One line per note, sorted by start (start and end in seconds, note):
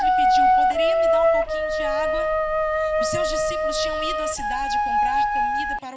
0.00 0.72 F#5
0.73 1.45 E5
1.46 4.35 D#5
4.36 5.79 G#5